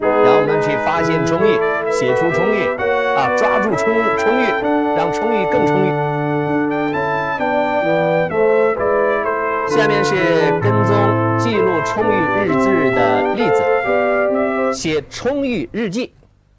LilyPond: <<
  \new Staff \with { instrumentName = "trumpet" } { \time 4/4 \tempo 4 = 130 gis'4 b'2 cis''8 d''8 | e''2 fis''4 d''4 | e''4 g''4 fis''2~ | fis''2~ fis''8 g''8 a''4 |
g''2 e''4 d''4 | c''4 b'2 a'4~ | a'4 c''4 d''4 e''4~ | e''8 f''16 g''16 f''2 e''4 | }
  \new Staff \with { instrumentName = "horn" } { \time 4/4 dis'4 gis'2 a'4 | b'4 ais'8 b'8 cis''4 b'4 | a'1~ | a'1 |
d''2 c''4 b'4 | a'2 gis'4 e'4~ | e'4 a'4. g'4.~ | g'4 c''4 d''4. c''8 | }
  \new Staff \with { instrumentName = "trombone" } { \time 4/4 b4 dis'4 e'2~ | e'8 fis'8 g'4 fis'2 | e'2 d'2~ | d'2. e'4 |
d'4 b4 a4 e'4~ | e'4 f'4 e'8 d'8 c'4~ | c'4 e'4 d'4 c'4 | d'4 a'4 g'2 | }
  \new Staff \with { instrumentName = "tuba" } { \time 4/4 gis2 e4 a4~ | a4 b4 ais4 b4 | cis'2 d'2 | d2 d'4 cis'4 |
b4 e4 a4 gis4 | a4 d4 e4 a,4~ | a,4 a4 b4 c'4 | b4 a4 b4 c'4 | }
>>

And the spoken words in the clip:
让我们去发现充裕，写出充裕，啊，抓住充充裕，让充裕更充裕。下面是跟踪记录充裕日志的例子，写充裕日记，